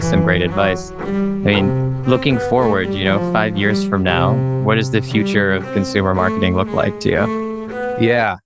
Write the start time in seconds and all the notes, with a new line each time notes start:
0.01 E3
0.49 F#3
1.04 G3
1.56 C3
2.03 C4
2.32 B3
2.60 A3
2.82 G3
3.08 F3
3.59 G3
4.09 C3
5.11 G3
5.63 C4
6.17 A3
6.66 G#3
7.19 A3
7.70 B3